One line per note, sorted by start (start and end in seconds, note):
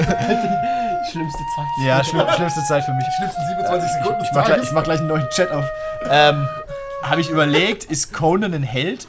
0.00 1.11 F5
1.14 2.21 A#5
2.21 2.76 G#5
2.76 3.31 F#5
3.33 4.43 F5
4.43 6.66 D#5
6.67 7.78 C#5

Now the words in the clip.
Schlimmste Zeit. Ja, schlimm, schlimmste Zeit für mich. Die schlimmsten 27 Sekunden Ich des mach, gleich, ich mach gleich einen neuen Chat auf. Ähm, habe ich überlegt, ist Conan ein Held?